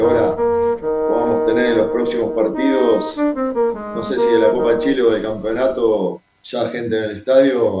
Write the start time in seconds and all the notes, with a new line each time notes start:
0.00 D#3
0.35 A#3
0.81 D#3
2.52 D#4
3.16 D4
3.34 C4
3.53 A#3
3.73 G#3
4.15 A#3
4.55 D#3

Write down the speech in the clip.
ahora podamos tener en los próximos partidos, no sé si de la Copa Chile o del campeonato, ya gente en el estadio